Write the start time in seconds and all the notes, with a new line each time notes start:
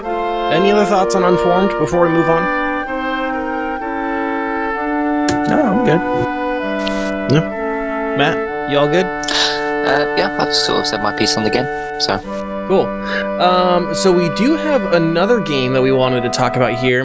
0.00 A3 F4 C5 F5
0.94 A#3 A#4 D5
1.89 B3 D5 G5
2.39 D4
2.84 C4 D#4 C5
3.33 A#4
3.79 C#4 E4 A4
4.72 D4 F#5
5.65 B3 B4
6.59 G3 E5
7.50 A3 C#4 A4
8.46 D3 D4 F#5
12.22 G3 B4 D5
15.98 G#3 B3 E5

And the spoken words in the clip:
Any other thoughts on Unformed before we move on? No, I'm good. Yeah. Matt, you all good? Uh, yeah, I've sort of said my piece on the game. So cool. Um, so we do have another game that we wanted to talk about here.